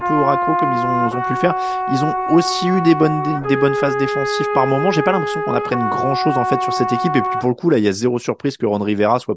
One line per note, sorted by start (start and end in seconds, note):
0.00 1.12 F4
1.12 3.42 F#4
3.44 5.71 G#4
5.71 7.44 F#4